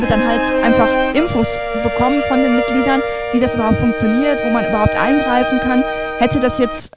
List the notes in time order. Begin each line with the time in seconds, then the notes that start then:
0.00 C4 D#4 C5 G#5
0.57 G5
1.14 A#3 A#4 D5 F5
3.41 D#4 D#5 G5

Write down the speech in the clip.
wir dann halt einfach Infos bekommen von den Mitgliedern, wie das überhaupt funktioniert, wo man überhaupt eingreifen kann. Hätte das jetzt,